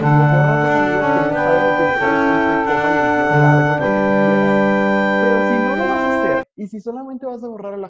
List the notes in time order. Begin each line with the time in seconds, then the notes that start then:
0.00 D3 D4 A4 F#5
0.67 D4
1.00 C#4
1.30 B3 B4 G5
1.97 C#4 E4 A4
2.64 D4 F#5
3.30 D3
3.79 G3 B4 G5
5.77 C4 E4 C5